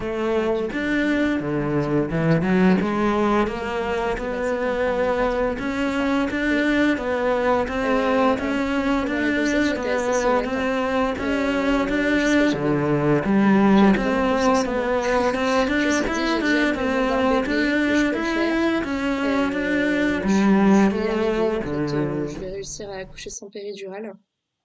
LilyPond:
\new Staff \with { instrumentName = "cello" } { \time 4/4 \tempo 4 = 86 a4 d'4 d4 e8 fis8 | gis4 ais4 b2 | cis'4 d'4 b4 c'4 | cis'4 d'4 b4 c'4 |
cis'4 d'4 d4 g4 | c'4 b4 c'8 d'8 e'8 d'8 | c'4 d'4 e'4 cis'4 | d'4 g4 a4 d4 | }